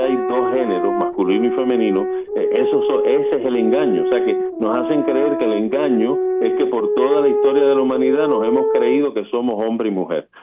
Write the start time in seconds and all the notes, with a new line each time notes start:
0.01 F#4
0.56 F4
1.13 F#4
2.27 G#4
3.38 F#4
4.51 E4
5.66 F#4
6.75 G#4
7.90 A4